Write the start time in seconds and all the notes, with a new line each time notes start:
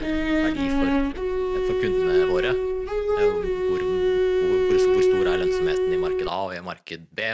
0.01 D#4
0.55 C#4
1.16 F#4
2.86 G#4
3.43 F#4